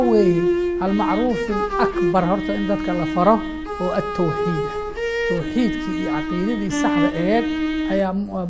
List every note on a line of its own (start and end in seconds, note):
0.01 0.86 F4
0.86 1.29 D#4
1.29 1.50 A#4
1.50 1.70 G#4
1.70 1.91 G4
1.94 2.15 F4
2.16 3.65 D#4
3.65 4.94 G#4
4.96 5.39 A#4
5.39 6.68 D#4
6.70 7.12 D4
7.12 7.98 D#4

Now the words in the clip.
weeye almacruuf alakbar horta in dadka la faro oo atawxiid ah tawxiidkii iyo caqiidadii saxda aheed ayaa